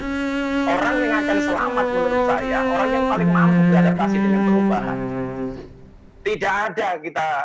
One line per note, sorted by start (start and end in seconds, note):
0.00 0.77 C#4
0.77 1.57 D4
1.58 2.38 B3
2.38 3.16 C4
3.16 3.96 F3
3.97 4.76 G3
4.76 5.56 C3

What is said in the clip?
orang yang akan selamat menurut saya, orang yang paling mampu beradaptasi dengan perubahan. Tidak ada kita